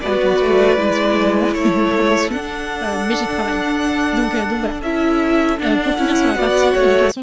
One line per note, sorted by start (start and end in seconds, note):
0.00 0.40 B3
0.00 0.77 F#4
0.00 1.55 B4
0.00 1.53 D5
0.40 0.77 A3
0.77 1.54 G#3
0.77 2.31 E4
1.53 2.31 A3
1.53 6.36 A4
1.53 2.30 C#5
2.30 4.81 D4
2.30 4.82 D4
2.30 4.80 F#5
4.81 5.58 C#4
4.81 5.57 E4
4.81 5.59 E5
5.57 5.96 D4
5.57 5.98 D4
5.57 7.12 F#5
5.98 6.35 C#4
5.98 6.34 E4
6.34 6.73 B3
6.34 7.11 F#4
6.34 6.73 D5
6.73 7.12 A3
6.73 7.12 C#5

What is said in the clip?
avec un petit peu de formation évidemment par-dessus, euh, mais j'y travaille. Donc, euh, donc voilà. pour finir sur la partie éducation,